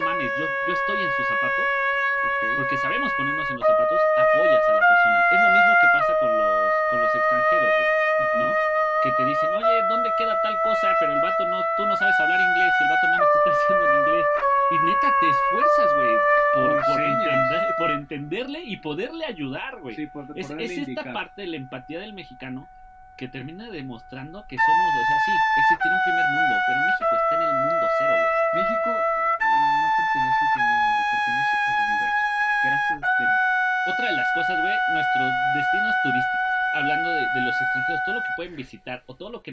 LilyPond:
\new Staff \with { instrumentName = "trumpet" } { \time 4/4 \tempo 4 = 50 cis''2. dis''4 | f''4 dis''2. | e''2 fis''4 d''4 | cis''4 d''4 e''4 fis''4~ |
fis''1~ | fis''8 a''4 fis''4 e''4.~ | e''8 a''4 gis''2 fis''8~ | fis''1 | }